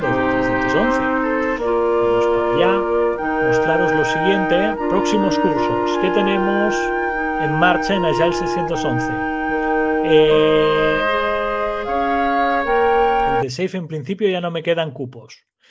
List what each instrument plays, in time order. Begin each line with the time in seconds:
0.00 bassoon C3, clarinet D#4, oboe G4, flute C5
0.80 bassoon C4
1.22 oboe A4
1.57 bassoon A#3, oboe A#4, flute D5
1.63 clarinet F4
3.17 bassoon D#3, clarinet D#4, flute G5
3.97 bassoon D#4
4.75 bassoon D4, clarinet F4, flute A#5
5.16 clarinet D#4
5.54 clarinet F4
5.94 flute G#5
6.32 bassoon D#4, flute G5
7.13 clarinet D#4
7.90 clarinet F4, flute A#5
8.30 flute G#5
8.68 clarinet D#4, flute G5
9.48 bassoon D#3
10.25 bassoon G#3, oboe C5, flute D#5
11.08 clarinet G#4
11.84 bassoon C#4, oboe C#5, flute F5
12.64 bassoon A#3, clarinet A#4, flute G5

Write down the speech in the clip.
desde el 611. Vamos para allá. Mostraros lo siguiente. Próximos cursos. ¿Qué tenemos en marcha en Agile 611? Eh, el de Safe en principio ya no me quedan cupos.